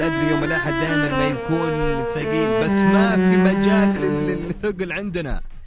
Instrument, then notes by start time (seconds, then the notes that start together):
cello
0.00 E4
0.45 F4
0.67 E4
0.88 D4
1.09 C4
1.32 A#3
2.23 A3
2.66 G3
3.08 F#3
3.51 G3
3.96 D3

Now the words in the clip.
أدري يوم الأحد دائما ما يكون ثقيل بس ما في مجال للثقل عندنا.